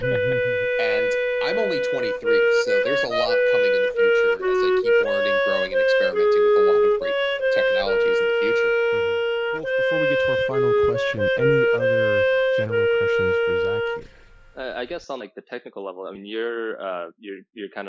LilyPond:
\new Staff \with { instrumentName = "clarinet" } { \time 4/4 \tempo 4 = 137 b'1~ | b'4 ais'4 b'8 cis''8 dis''8 b'8~ | b'4 ais'4 fis'4 ais'8 cis''8~ | cis''4 c''4 gis'2 |
cis''4 c''4 ais'2~ | ais'2 c''2 | gis'4 cis''8 c''8 ais'4 c''4~ | c''4 ais'2. | }